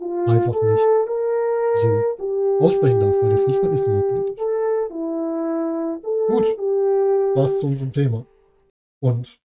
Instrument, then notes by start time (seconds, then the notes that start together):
horn
0.00 F4
0.52 A4
1.07 A#4
2.19 G4
4.37 A4
4.90 E4
6.03 A4
6.57 G4